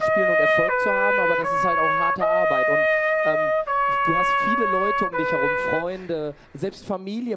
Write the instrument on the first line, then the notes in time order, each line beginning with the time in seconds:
trumpet
0.00 D#5
0.68 B4
1.43 C#5
2.20 D#5
3.66 C#5
5.12 B4